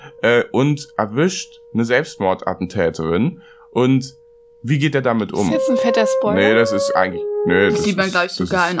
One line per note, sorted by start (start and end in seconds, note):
0.00 5.49 A#4
5.49 6.28 C5
6.31 7.09 C#5
7.10 7.89 G#4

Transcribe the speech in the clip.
äh, und erwischt eine Selbstmordattentäterin und wie geht er damit Ist um? jetzt ein fetter Spoiler. Nee, das ist eigentlich, nee, das, sieht man, ist- glaube ich, das sogar ist in